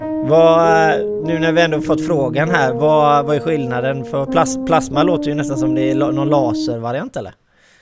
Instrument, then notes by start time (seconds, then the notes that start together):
tuba
0.00 D#4
0.62 G#3
1.23 D#4
1.83 D#3
2.44 A#3
4.26 C4
4.93 D4
5.52 D#4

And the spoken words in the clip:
vad, nu när vi ändå fått frågan här, vad, vad är skillnaden? För plas, plasma låter ju nästan som det är någon laservariant eller?